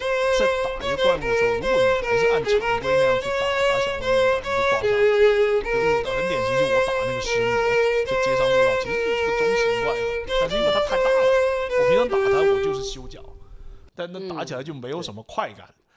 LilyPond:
\new Staff \with { instrumentName = "violin" } { \time 4/4 \tempo 4 = 149 c''2 cis''8 c''8 ais'4 | c''4 ais'4 gis'8 ais'8 c''4 | cis''2 c''4 cis''4 | gis'2 ais'4 c''4~ |
c''2 ais'2 | c''2 ais'2~ | ais'4. c''8 d''4 c''4~ | c''4 b'4 g'2 | }